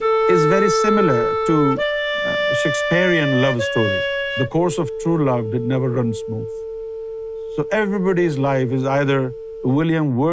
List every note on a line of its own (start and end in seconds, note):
0.00 1.77 A4
1.77 3.56 D5
3.58 4.48 C#5
4.48 9.83 A4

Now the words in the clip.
is very similar to Shakespearean love story the course of true love did never run smooth so everybody's life is either William